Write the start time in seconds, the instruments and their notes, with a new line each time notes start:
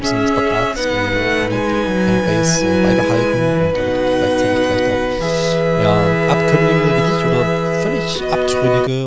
0.00 viola C#4, cello C#4, violin G#4 E5
0.75 cello B3, viola D#4, violin B4 F#5
1.13 cello A3
1.50 cello G#3, violin G#5
1.86 cello F#3
2.25 cello E3, viola E4
2.60 cello F#3
3.00 cello G#3
3.37 cello E3
3.72 cello B2, viola D#4, violin F#5
5.18 cello E3, viola G#4, violin E5
8.15 cello B3, viola F#4, violin D#5